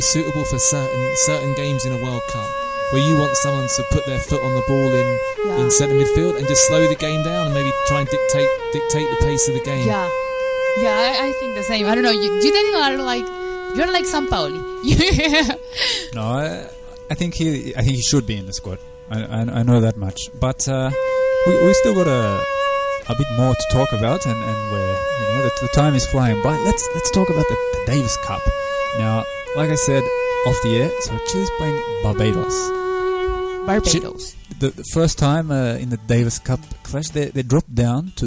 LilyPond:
\new Staff \with { instrumentName = "violin" } { \time 4/4 \tempo 4 = 56 c''2 cis''2 | c''4 gis'4 c''8 dis''8 cis''8 c''8 | ais'4 c''2 gis'4 | fis'2 b'2~ |
b'2.~ b'8 c''8~ | c''8 cis''4 dis''4 cis''4.~ | cis''8 ais'8 b'4 cis''4. b'8~ | b'4 ais'4 fis'2 | }